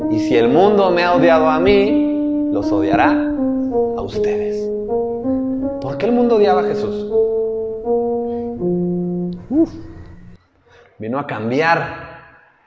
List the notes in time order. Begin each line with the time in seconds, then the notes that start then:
0.00 D#4
0.37 A#3
1.12 C4
1.86 D4
2.61 D#4
3.01 D4
3.36 C4
3.71 A#3
4.13 G#3
4.88 A#3
5.23 C4
5.61 C#4
6.35 G#3
7.09 A3
7.84 A#3
8.59 F3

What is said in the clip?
Y si el mundo me ha odiado a mí, los odiará a ustedes. ¿Por qué el mundo odiaba a Jesús? vino a cambiar